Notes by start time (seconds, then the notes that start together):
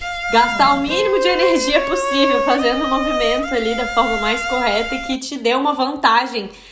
0.00 F5
0.88 C5
1.72 C#5
2.58 D#5
3.43 F5